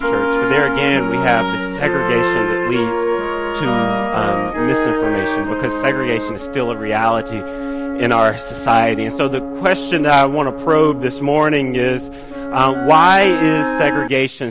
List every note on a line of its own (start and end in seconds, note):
0.00 0.91 A#3
0.00 1.82 C#4
0.00 0.90 F4
0.00 1.80 A#4
0.91 1.81 F#3
0.91 1.81 A#4
1.80 2.72 F3
1.80 3.63 F4
1.80 2.72 A4
1.80 2.71 C5
2.72 3.17 A#3
2.72 4.52 A#4
2.72 3.63 C#5
3.17 3.62 G#3
3.63 4.09 G3
3.63 4.53 A#3
3.63 4.99 D#5
4.12 4.53 F3
4.52 5.44 D#3
4.52 6.34 D#4
4.52 4.98 G#4
5.00 5.46 G4
5.00 5.46 C#5
5.44 6.35 G#3
5.44 14.08 G#4
5.44 6.37 C5
6.34 13.16 C#4
6.34 9.07 C#4
6.34 12.71 F5
9.07 12.26 C#3
12.28 13.17 C#4
12.71 13.17 F#5
13.17 14.08 C4
13.17 14.08 D#4
13.17 14.08 G#5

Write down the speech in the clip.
church. But there again, we have this segregation that leads to um, misinformation because segregation is still a reality in our society. And so the question that I want to probe this morning is, uh, why is segregation